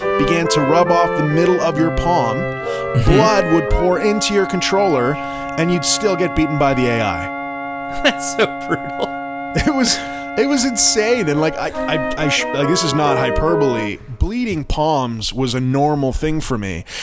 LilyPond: <<
  \new Staff \with { instrumentName = "trumpet" } { \time 4/4 \tempo 4 = 138 d''4 c''4 d''2 | e''2. dis''4~ | dis''8 f''16 fis''16 f''2.~ | f''1~ |
f''1~ | f''1~ | f''2. dis''4 | f''8 dis''8 cis''4 dis''4 b'4 | }
  \new Staff \with { instrumentName = "horn" } { \time 4/4 b'4 c''2 b'4 | c''2 cis''4 c''4~ | c''4 gis'2.~ | gis'1~ |
gis'1~ | gis'1~ | gis'1~ | gis'4 g'8 gis'8 ais'4 gis'4 | }
  \new Staff \with { instrumentName = "trombone" } { \time 4/4 g'4 e'4 a'4 g'4~ | g'2. gis'4~ | gis'8 dis'8 cis'2.~ | cis'1~ |
cis'1~ | cis'1~ | cis'2. dis'4 | cis'8 dis'8 e'4 dis'2 | }
  \new Staff \with { instrumentName = "tuba" } { \time 4/4 g4 a8 g8 f4 g4 | c2 ais4 c'4 | gis4 cis'2 cis4~ | cis1~ |
cis1~ | cis1~ | cis2 cis'4 c'4 | cis'8 b8 ais8 gis8 g4 gis4 | }
>>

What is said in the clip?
began to rub off the middle of your palm. Mm-hmm. Blood would pour into your controller, and you'd still get beaten by the AI. That's so brutal. It was it was insane, and like I I, I sh- like this is not hyperbole. Bleeding palms was a normal thing for me.